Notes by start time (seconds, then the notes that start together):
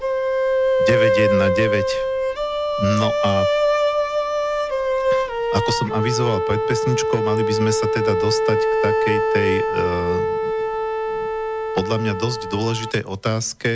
0.00 C5
2.35 D5
4.70 C5
5.28 A#4
5.88 A4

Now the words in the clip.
919. No a ako som avizoval pred pesničkou, mali by sme sa teda dostať k takej tej e, podľa mňa dosť dôležitej otázke.